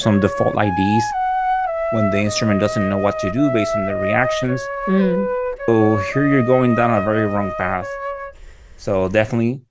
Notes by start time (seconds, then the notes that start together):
0.00 C#5
0.58 G#5
1.12 F#5
1.66 E5
2.23 D#5
3.34 E5
3.88 D#5
4.46 C#5
4.98 B4
5.58 C#5
6.11 D#5
7.79 C#5